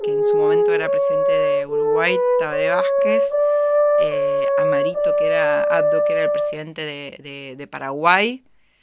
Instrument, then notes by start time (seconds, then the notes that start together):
horn
0.00 G#4
0.81 C#5
1.68 A4
2.05 B4
2.49 C#5
3.30 D5
4.10 C#5
4.94 D5